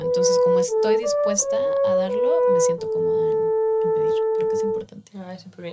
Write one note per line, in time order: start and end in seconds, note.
0.00 0.68 B4
0.68 1.02 A4
1.02 1.37 D5
1.39 2.07 C#5
2.07 2.77 B4
2.78 4.86 A4